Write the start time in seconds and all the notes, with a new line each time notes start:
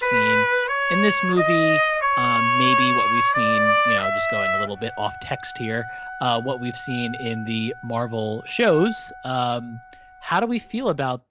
0.01 B4
0.68 C#5
1.36 D#5
2.01 C#5
3.33 D5
4.01 E5
4.67 F#5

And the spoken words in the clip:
seen in this movie. Um, maybe what we've seen, you know, just going a little bit off text here, uh, what we've seen in the Marvel shows. Um, how do we feel about